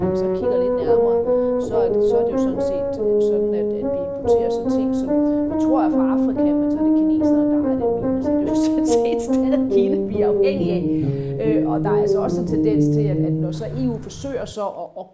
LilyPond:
\new Staff \with { instrumentName = "tuba" } { \time 4/4 \tempo 4 = 142 fis4 b4 ais4 b4 | ais8 gis8 ais8 c'8 cis'4 gis4~ | gis4 cis'4 ais4 c'4 | d'4 dis'4 c'4 d'4 |
dis'4 d'4 c'8 ais8 c'8 d'8 | dis'4 ais4 c'4 g4 | gis8 g8 f8 dis8 cis4 dis4 | gis8 g8 f8 dis8 d4 dis4 | }